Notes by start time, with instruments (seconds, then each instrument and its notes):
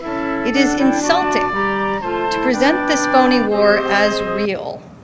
0.00 bassoon C#4, clarinet E4, oboe A4, flute E5
0.52 bassoon D4, clarinet D4, flute F#5
0.77 clarinet E4, flute G5
1.01 clarinet F#4, oboe D5, flute A5
1.52 bassoon G3, clarinet G4, flute A#5
2.01 bassoon A3, clarinet F4, oboe C5, flute A5
2.30 clarinet E4
2.52 bassoon B3, clarinet D4, oboe D5, flute G5
3.50 bassoon C4, clarinet G4, oboe C5, flute D#5
4.03 clarinet G#4